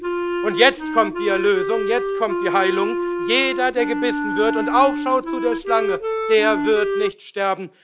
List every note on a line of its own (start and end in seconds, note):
0.00 0.75 F4
0.76 1.11 D#4
1.11 1.49 F4
1.52 2.26 G4
2.26 3.74 F4
3.74 5.23 D4
5.23 5.60 E4
5.64 6.00 G4
6.00 6.37 A4
6.37 6.73 D4
6.73 7.11 G4